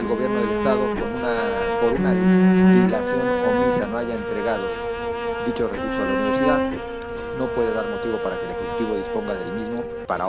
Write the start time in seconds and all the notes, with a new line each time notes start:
0.00 G#3
1.00 A#3
1.97 F#3
2.89 B3
3.82 A#3
5.76 C4
6.74 A#3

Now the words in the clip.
el gobierno del estado con una, por una dilación omisa no haya entregado dicho recurso a la universidad no puede dar motivo para que el Ejecutivo disponga del mismo para